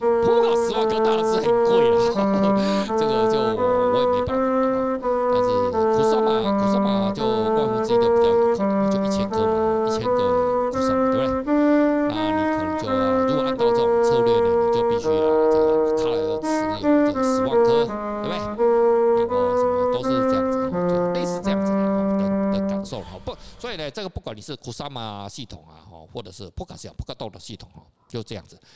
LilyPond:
\new Staff \with { instrumentName = "bassoon" } { \time 4/4 \tempo 4 = 84 ais4 a4 ais4 g4 | a4 b4 c'4 b4 | a4 g4 a4 ais4 | g4 a4 b4 c'4 |
d'4 dis'4 c'4 ais4~ | ais4 dis2 dis'8 d'8 | c'8 ais8 gis4 ais4 b4 | c'4 f4 g2 | }